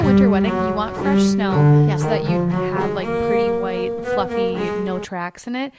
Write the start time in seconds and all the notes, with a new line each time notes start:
0.01 G3
0.46 F#3
1.02 G3
1.52 D3
2.01 D#3
2.26 F3
2.50 F#3
2.78 G#3
3.03 A#3
4.03 B3
4.28 A#3
4.57 G#3